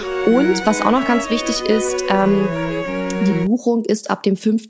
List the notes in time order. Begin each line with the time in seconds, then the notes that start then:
0.00 A#3 F#4 C#5 F#5
0.28 F#3 E4 A#4
0.62 G#3 D#4 B4
0.94 A#3 C#4 C#5 E5
1.25 B3 D#4 D#5
1.42 E4
1.56 F#4 B4
1.88 C#5
2.19 E3 G#4
2.52 E4 A#4
2.69 G#4
2.85 F#3 C#4 A#4
3.19 F#4
3.30 E4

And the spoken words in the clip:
Und was auch noch ganz wichtig ist, ähm, die Buchung ist ab dem 5.